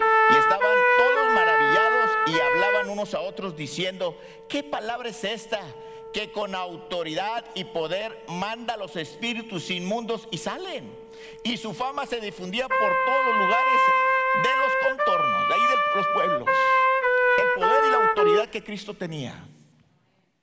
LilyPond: \new Staff \with { instrumentName = "trumpet" } { \time 4/4 \tempo 4 = 104 a'4 b'4 a'2 | b'4 a'2.~ | a'1~ | a'1~ |
a'1~ | a'2 c''2~ | c''2 d''2~ | d''8 c''4 b'4 a'4 gis'8 | }